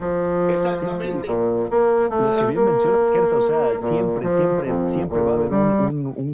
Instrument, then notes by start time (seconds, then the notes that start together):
bassoon
0.00 F3
1.26 A#2
1.70 A#3
2.09 A3
2.55 A#3
3.80 A#2
4.22 F3
4.63 F2
5.09 A#2
5.50 G3